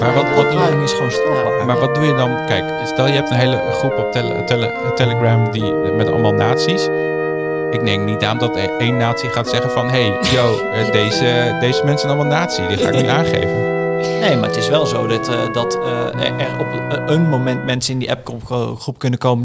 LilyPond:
<<
  \new Staff \with { instrumentName = "trumpet" } { \time 4/4 \tempo 4 = 108 f''4 dis''2 d''4 | g''2. f''4~ | f''2 dis''2~ | dis''2. fis''4 |
e''4 dis''2 e''4 | g''4 fis''2 e''4~ | e''2 d''8 cis''4.~ | cis''4 b'2. | }
  \new Staff \with { instrumentName = "horn" } { \time 4/4 f'4 ais'4 c''4 ais'4~ | ais'2 c''4. gis'8 | ais'4. gis'8 g'2~ | g'2. ais'4~ |
ais'4 b'2.~ | b'4 c''4 b'8 a'8 g'4~ | g'2 gis'4 e'4 | fis'8 e'8 dis'2. | }
  \new Staff \with { instrumentName = "trombone" } { \time 4/4 d'4 g'4 f'2 | dis'1~ | dis'8 c'8 d'4 ais2~ | ais2. dis'4 |
e'4 fis'2 b4 | e'2 dis'4 b4~ | b1 | ais4 fis2. | }
  \new Staff \with { instrumentName = "tuba" } { \time 4/4 ais8 a8 g4 a4 ais4 | dis4 dis'8 d'8 c'8 ais8 gis8 f8 | ais4 ais,4 dis2~ | dis2. dis'4 |
cis'4 b2 g8 fis8 | e4 a4 b4 e4~ | e2. cis4 | fis4 b,2. | }
>>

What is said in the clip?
Maar wat, wat Opruiming is gewoon strafbaar. Ja. Maar wat doe je dan? Kijk, stel je hebt een hele groep op tele, tele, Telegram die met allemaal naties. Ik neem niet aan dat één natie gaat zeggen van... hey, yo, deze, deze mensen zijn allemaal natie. Die ga ik nu aangeven. Nee, maar het is wel zo dat, uh, dat uh, er op een moment mensen in die appgroep kunnen komen...